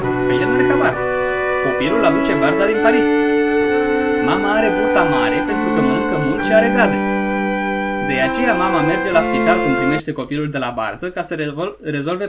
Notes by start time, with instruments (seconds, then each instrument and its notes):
0.00 double bass B2, clarinet D4, viola F#4, trumpet B4
0.91 double bass B3, clarinet F#4, viola B4, trumpet D5
1.81 double bass C#4, clarinet E4, trumpet E5
2.28 viola A4
2.71 double bass D4, trumpet F#5
2.77 clarinet D4
3.65 double bass C4
4.55 double bass B3, viola B4, trumpet G5
5.46 double bass A3, viola C5, trumpet F#5
6.37 double bass G3, viola B4, trumpet G5
8.18 double bass C4, clarinet E4, viola C5
8.65 double bass B3
9.09 double bass A3, clarinet F4, trumpet F5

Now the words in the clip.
că el nu are habar. Copilul aduce barza din Paris. Mama are burta mare pentru că mănâncă mult și are gaze. De aceea mama merge la spital când primește copilul de la barză ca să rezolve